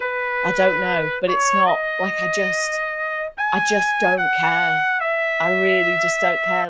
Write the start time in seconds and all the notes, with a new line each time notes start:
0.00 B4
1.27 C#5
1.66 D#5
3.37 G#5
4.17 F#5
5.00 E5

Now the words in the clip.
I don't know, but it's not like I just I just don't care. I really just don't care.